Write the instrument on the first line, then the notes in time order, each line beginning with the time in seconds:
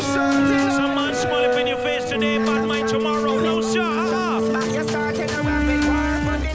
double bass
0.00 C#4
1.08 B3
2.14 A3
5.35 D4